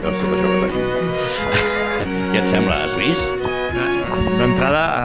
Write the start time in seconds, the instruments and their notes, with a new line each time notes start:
0.00 cello F#3, viola F#4, violin A#4 C#5
0.68 cello B3, violin B4 D#5
1.04 cello A#3
1.35 cello G#3, viola G#4, violin F5
2.01 cello F#3, viola C#4, violin A#4 F#5
2.71 cello A#3, viola F#4, violin C#5
3.38 cello B3, violin D#5 G#5
3.71 cello C#4, viola F4, violin C#5
4.04 cello F#3, viola F#4, violin A#5